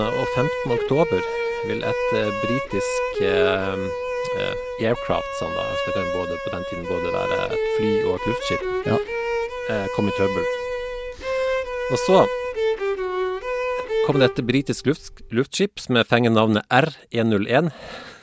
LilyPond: \new Staff \with { instrumentName = "violin" } { \time 4/4 \tempo 4 = 134 b'4. ais'16 gis'16 ais'2 | b'4 cis''4 b'4 gis'4 | b'2. cis''4~ | cis''2.~ cis''16 b'8.~ |
b'8. a'4. b'8 cis''8 fis'8 gis'16~ | gis'16 ais'4 b'2~ b'8.~ | b'4 c''4 b'2 | a'8 g'8 fis'4 b'4 a'8 g'8 | }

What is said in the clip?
og 15. oktober vil et britisk eh, aircraft, sånn da. Altså det kan både, på den tiden både være et fly og et luftskip. Ja. Kom i trøbbel. Og så kom det et britisk luft, luftskip som fenger navnet R101.